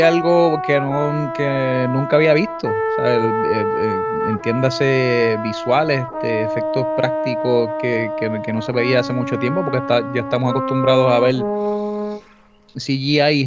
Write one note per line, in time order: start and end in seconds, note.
0.00 0.87 F#4
0.90 2.64 E4
2.64 4.38 A4
4.38 6.11 E4
6.11 8.72 D#4
8.74 10.45 C#4
10.45 11.32 C4
11.33 12.20 G#3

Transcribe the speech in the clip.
algo que no, que nunca había visto, ¿sabes? Eh, eh, entiéndase visuales, este, efectos prácticos que, que, no se veía hace mucho tiempo, porque está, ya estamos acostumbrados a ver CGI